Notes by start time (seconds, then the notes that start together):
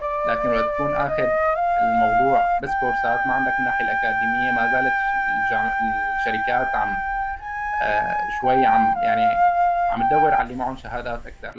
0.00 D5
1.07 D#5
1.55 F5
2.65 G5
7.39 G#5
8.43 G5
8.94 F5
9.95 G5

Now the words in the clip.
لكن لو تكون أخذ الموضوع بس كورسات ما عندك الناحية الأكاديمية ما زالت الشركات عم آه، شوي عم يعني عم تدور على اللي معهم شهادات أكثر.